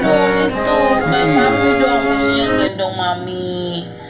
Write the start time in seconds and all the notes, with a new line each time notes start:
0.00 F#3 C#4 A#4 F#5
0.49 G#3 C4 G#4 D#5
1.00 C#3 C#4 F5
2.01 C#4
2.41 C4 D#4 D#5